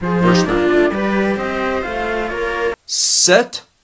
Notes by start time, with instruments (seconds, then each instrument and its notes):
0.00 cello F3 F4, viola G#4, flute C5
0.23 cello D#4, viola G4
0.44 cello A#3 D4, viola F4, flute D5
0.72 cello A3
0.90 cello G3 G4, viola B4
1.36 cello C4, viola C5, flute D#5
1.82 cello A3 F4, flute F5
2.28 cello A#3, viola A#4, flute C#5